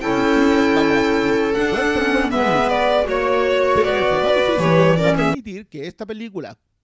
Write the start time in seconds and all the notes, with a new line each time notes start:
0.00 C#4 E4 A4 G5
1.54 D4 F#5
1.94 C#4
2.30 G#3 B3 B4 E5
2.69 D5
3.03 A#3 F#4 C#5
3.83 B3 D5
4.19 B4
4.58 E3 G4 C#5
4.96 C#4 A#4 D5
5.15 G#4 E5